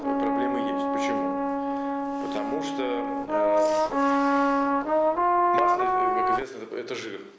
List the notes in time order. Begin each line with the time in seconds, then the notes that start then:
0.00 C#4
3.28 D#4
3.91 C#4
4.85 D#4
5.15 F4
5.78 F#4